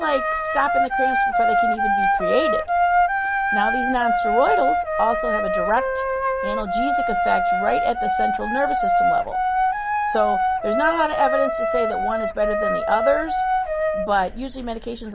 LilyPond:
\new Staff \with { instrumentName = "flute" } { \time 4/4 \tempo 4 = 136 dis''4. f''8 g''4 f''4 | g''4 dis''4 f''4 g''4~ | g''4 f''2 dis''4~ | dis''4 c''2 f''4~ |
f''2 fis''4 gis''8 fis''8 | f''4 fis''4 gis''4 fis''4 | e''4 dis''4 e''4 fis''8 e''8 | dis''4 e''4 fis''4 dis''4 | }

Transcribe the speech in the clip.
like stopping the cramps before they can even be created. Now, these nonsteroidals also have a direct analgesic effect right at the central nervous system level. So there's not a lot of evidence to say that one is better than the others, but usually medications